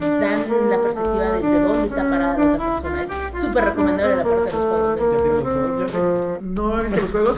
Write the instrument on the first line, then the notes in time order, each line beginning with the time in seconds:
bassoon
0.00 D4
0.48 A#3
0.94 A3
1.40 D4
1.89 C#4
2.36 D4
2.57 E4
2.83 F4
3.08 G4
3.32 F4
3.57 E4
3.75 D4
4.02 C4
4.23 A#3
4.51 A3
4.97 A#3
5.42 C4
5.91 F3